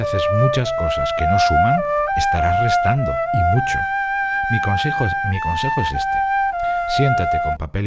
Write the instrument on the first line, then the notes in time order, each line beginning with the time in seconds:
flute
0.00 D5
0.62 E5
1.19 F5
1.77 D5
2.07 G5
2.36 F5
2.96 E5
3.26 F5
3.55 G5
5.32 A5
5.93 G5
6.52 F5